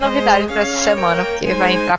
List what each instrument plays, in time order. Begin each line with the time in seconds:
0.00 cello G#3, viola G#4, violin C5 D#5
0.47 cello C#4, violin C#5 F5
0.96 cello A#3, viola A#4, violin G5
1.42 cello G#3, viola D#4, violin C5 G#5